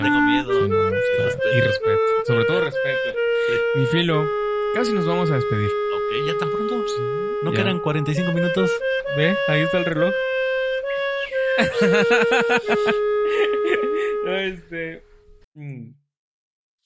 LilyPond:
\new Staff \with { instrumentName = "clarinet" } { \time 4/4 \tempo 4 = 133 d'4 g'8 a'8 b'4 c''4 | a'4 ais'4 c''4 ais'4~ | ais'4 gis'2.~ | gis'1~ |
gis'2 cis''8 c''8 ais'8 c''8 | cis''2 c''2 | cis''4 c''4 ais'2 | gis'1 | }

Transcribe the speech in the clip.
tengo miedo. Sí, no, pues, y claro. respeto. Y respeto. Sobre todo respeto. Sí. Mi filo, casi nos vamos a despedir. Ok, ya tan pronto. Sí. ¿No Ya. quedan 45 minutos? Ve, ahí está el reloj. Este. mm.